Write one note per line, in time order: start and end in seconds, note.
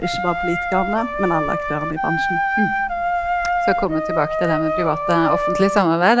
0.01 0.96 F5
0.96 1.93 D5
1.95 2.89 G5
2.89 3.85 F5
3.88 4.84 D#5
4.84 5.81 D5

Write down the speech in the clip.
Ikke bare politikerne, men alle aktørene i bransjen. Mm. Så komme tilbake til det med private offentlig samarbeid.